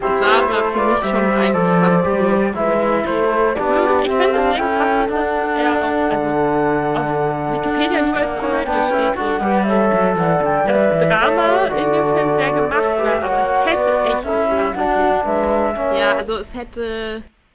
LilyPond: <<
  \new Staff \with { instrumentName = "flute" } { \time 4/4 \tempo 4 = 118 c''4. d''8 e''4 d''4~ | d''4 e''4 c''4 d''4 | e''8 f''8 g''4 fis''2~ | fis''1~ |
fis''4 g''4 fis''4 e''4 | fis''8 g''8 e''2 d''4~ | d''4 e''4 fis''4 d''4 | e''4 fis''4 e''2 | }
  \new Staff \with { instrumentName = "horn" } { \time 4/4 g'4 a'8 b'8 c''2~ | c''4 b'4 a'4 g'4~ | g'4 a'2.~ | a'1 |
d''8 cis''8 b'4 a'8 b'8 cis''4 | d''2 cis''4 a'4~ | a'4 cis''8 b'8 cis''4 b'4 | a'8 g'8 fis'4 b'4 cis''4 | }
  \new Staff \with { instrumentName = "trombone" } { \time 4/4 e'4. f'8 g'4 a'4 | g'4 e'2 d'4 | c'8 d'8 e'4 d'2~ | d'1~ |
d'8 cis'8 d'8 e'8 fis'8 g'8 a'4~ | a'4 b'4 a'8 g'8 fis'4~ | fis'4 a'8 g'8 fis'2 | e'4 d'2 cis'4 | }
  \new Staff \with { instrumentName = "cello" } { \time 4/4 c'8 b8 a4 g4 f4 | g4 gis4 a4 b4 | c'4 cis'4 d'2 | d2. d'4 |
ais4 b8 cis'8 d'8 g4 fis8 | e8 d8 g8 e8 a4 d4~ | d4 a4 ais4 b4 | cis'4 d'4 gis4 ais4 | }
>>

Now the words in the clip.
Es war aber für mich schon eigentlich fast nur Comedy. Hm, ich finde, deswegen passt es, dass er auch, also auf Wikipedia nur als Komödie steht, so, weil Ja. das Drama in dem Film sehr gemacht war, aber es hätte echtes Drama geben können. Ja, also es hätte,